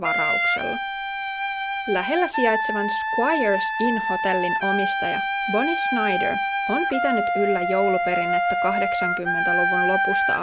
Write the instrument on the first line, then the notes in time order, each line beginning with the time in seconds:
trumpet
0.04 F5
0.58 G5
2.32 A5
4.60 G5
6.92 F5
9.24 G5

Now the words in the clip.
varauksella. Lähellä sijaitsevan Squires Inn-hotellin omistaja Bonnie Snyder on pitänyt yllä jouluperinnettä 80-luvun lopusta